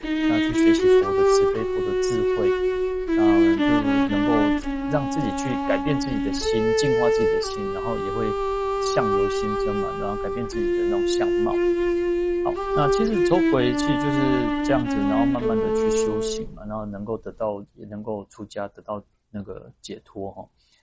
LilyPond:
\new Staff \with { instrumentName = "viola" } { \time 4/4 \tempo 4 = 117 dis'4 e'8 fis'8 g'4 fis'4~ | fis'2 e'4 d'8 cis'8 | d'4 cis'2.~ | cis'8 a'2 g'4.~ |
g'1~ | g'8 f'2.~ f'8~ | f'8 g'4 f'8 e'8 d'4.~ | d'4 cis'4 a2 | }